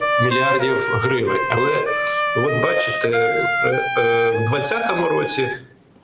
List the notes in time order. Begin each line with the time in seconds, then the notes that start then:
0.00 D5
0.30 C5
0.59 A#4
1.26 C5
1.85 D5
2.46 D#5
3.12 F5
3.71 G5
4.31 G#5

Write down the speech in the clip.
мільярдів гривень. Але от бачите, е, е, в 2020 році.